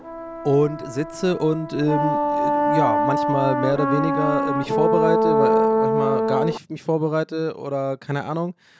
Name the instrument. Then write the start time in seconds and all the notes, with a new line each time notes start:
trombone
0.00 E4
1.87 D4
3.76 C#4
4.67 A3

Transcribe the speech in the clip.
und sitze und ähm, ja, manchmal mehr oder weniger äh, mich vorbereite, manchmal gar nicht mich vorbereite oder keine Ahnung